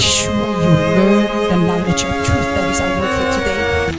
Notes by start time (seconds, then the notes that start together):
0.00 G#3 G#4 C5 D#5
1.86 C#4 C#5 F5
2.99 C4 A#4 F#5
3.42 A#3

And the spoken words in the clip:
sure you learn the knowledge of truth. That is our word for today.